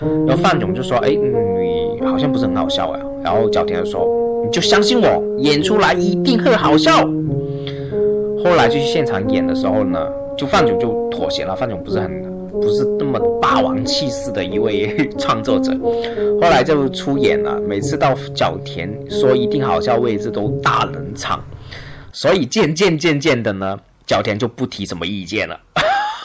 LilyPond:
\new Staff \with { instrumentName = "tuba" } { \time 4/4 \tempo 4 = 91 dis8 f8 fis8 gis8 ais4 c'4 | cis'4 gis4 ais4 gis4~ | gis8 fis8 f4 dis4 cis4 | gis4 ais4 c'4 cis'4 |
ais4 cis'4 fis4 gis4 | ais8 c'8 cis'4 gis4 cis'8 c'8 | ais8 gis8 fis4 gis4 cis4~ | cis4 gis2 cis4 | }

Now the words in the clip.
然后范总就说：“哎，你好像不是很好笑啊。”然后角田就说。你就相信我，演出来一定会好笑。后来就去现场演的时候呢，就范总就妥协了。范总不是很不是那么霸王气势的一位 创作者，后来就出演了。每次到角田说一定好笑位置都大冷场，所以渐渐渐渐的呢，角田就不提什么意见了，